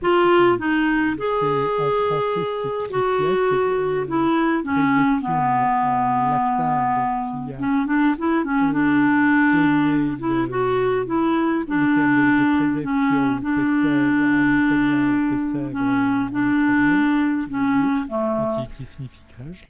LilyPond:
\new Staff \with { instrumentName = "clarinet" } { \time 4/4 \tempo 4 = 103 f'4 dis'4 gis'2~ | gis'4 fis'2 e'4 | cis'4 b2.~ | b4 cis'8 d'8 e'8 cis'8 d'4~ |
d'4. e'8 fis'4 e'4 | d'2 cis'4 d'4~ | d'2. cis'4 | d'2 cis'4 a4 | }